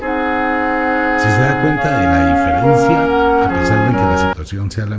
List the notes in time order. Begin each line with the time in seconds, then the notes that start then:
0.00 C4 D#4 G#4 F#5
1.74 C#4 F5
2.61 A#3 A#4
3.07 F#5
3.48 F3 G#4 G#5
3.92 F#3 A#4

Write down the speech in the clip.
Si se da cuenta de la diferencia, a pesar de que la situación sea la